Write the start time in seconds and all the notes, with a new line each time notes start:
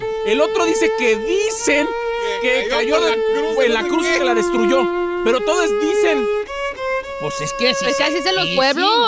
0.00 A4
1.58 A#4
2.72 A4
3.79 F4
5.37 G#4
6.46 C#5
6.76 C5
7.03 C#5